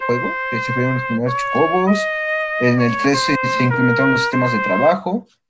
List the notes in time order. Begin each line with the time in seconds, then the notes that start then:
0.00 C5
1.25 C#5
1.86 D#5
2.78 C#5
3.13 C5
3.70 A#4
4.32 C5